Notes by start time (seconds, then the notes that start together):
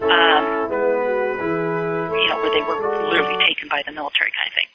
0.00 A3 C#4 E4 A4
0.68 G#3 B3 B4
1.04 F#4
1.39 E3 E4 G#4
2.08 A3 A4 C#5
2.78 G#3 F#4 D5
3.13 F#3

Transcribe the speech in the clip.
Um, you know, where they were literally taken by the military kind of thing.